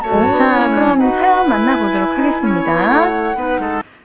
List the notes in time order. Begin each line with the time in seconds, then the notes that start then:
0.00 A3 F#4 C#5 A5
0.30 B3
0.49 C#4 E4 G#5
0.97 D#4 F#4 B4 F#5
1.45 E4 G#5
2.16 D#4
2.40 C#4 C#5
2.63 B3
2.87 A3 F#5
3.35 B3 D#4 B4
3.59 G#3 A4